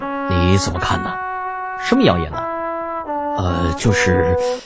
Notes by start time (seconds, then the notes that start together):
0.00 C#4
0.75 F#4
2.33 E4
3.05 D4
3.44 C#4
3.84 B3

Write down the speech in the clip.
你怎么看呢？什么谣言呢？呃，就是，